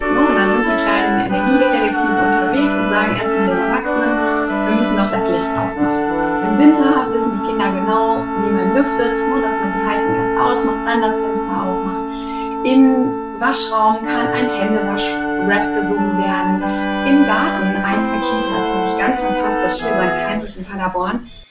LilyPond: <<
  \new Staff \with { instrumentName = "flute" } { \time 4/4 \tempo 4 = 94 d''4 e''8 fis''8 g''4 fis''4 | e''2 d''4 e''4~ | e''4 fis''2 e''4~ | e''1~ |
e''1~ | e''2 fis''2~ | fis''4 a''4 g''2~ | g''4 fis''2 e''4 | }
  \new Staff \with { instrumentName = "oboe" } { \time 4/4 a'2 b'4 fis'4 | b'4 a'8 g'8 fis'4 b'4 | a'1~ | a'1~ |
a'1~ | a'1~ | a'2 b'2 | c''2 b'8 a'8 gis'4 | }
  \new Staff \with { instrumentName = "clarinet" } { \time 4/4 fis'4 e'4 d'2~ | d'4 cis'4 d'2 | cis'4 d'2 cis'4~ | cis'1~ |
cis'1~ | cis'2 d'2~ | d'1 | e'2 dis'4 b4 | }
  \new Staff \with { instrumentName = "bassoon" } { \time 4/4 d'4 cis'4 b4 a4 | g4 a4 b8 a8 g4 | a4 d8 e8 fis8 d8 a4~ | a1~ |
a1~ | a2 d2~ | d4 fis4 g2 | c'8 b8 a4 b4 e4 | }
>>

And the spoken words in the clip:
Ne? Und dann sind die kleinen Energiedetektive unterwegs und sagen erstmal den Erwachsenen, wir müssen noch das Licht ausmachen. Im Winter wissen die Kinder genau, wie man lüftet, ne? dass man die Heizung erst ausmacht, dann das Fenster aufmacht. In Waschraum kann ein Händewasch-Rap gesungen werden. Im Garten eine Kita, das fand ich ganz fantastisch, hier St. Heinrich in Paderborn,